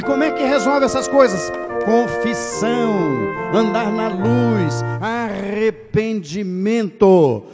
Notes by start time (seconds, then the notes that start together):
0.00 A3 C4 F4 F5
0.86 D#5
1.67 A#3 D5
2.51 D#3 G4 C5
2.93 A3
3.18 G3
3.33 F3 A3 F4
4.19 A#2 D4 A#4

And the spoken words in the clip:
como é que resolve essas coisas? Confissão, andar na luz, arrependimento.